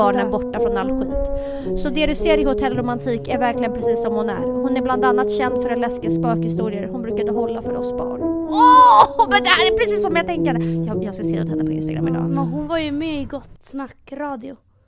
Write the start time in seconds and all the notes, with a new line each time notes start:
0.00 B3
0.56 A#3
0.81 C4
1.09 C#4
1.64 F#3
2.17 G#3
2.73 C#3
3.29 C#4
3.53 B3
3.81 A#3
4.36 B3
4.91 G#3
5.46 B3
6.02 E3
6.55 F#3
7.08 G#3
7.35 A#3
7.64 B3
8.20 E4
8.45 D#4
8.72 C#4
9.27 B3
9.56 A3
9.81 G#3
10.09 F#3
10.34 E3
10.93 F#3
11.19 E3
11.46 D#3
11.98 E3